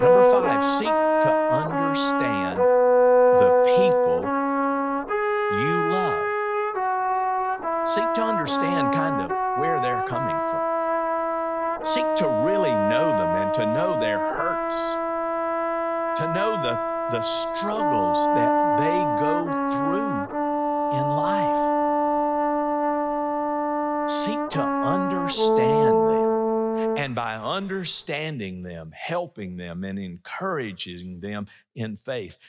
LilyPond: \new Staff \with { instrumentName = "trombone" } { \time 4/4 \tempo 4 = 71 b8 cis'8 dis'4 cis'4 b4~ | b4 cis'4 gis'2 | fis'4 e'4 cis'4 fis'4 | e'2 dis'2~ |
dis'4 e'2.~ | e'4 d'2 cis'4 | d'1~ | d'4 cis'4 a2 | }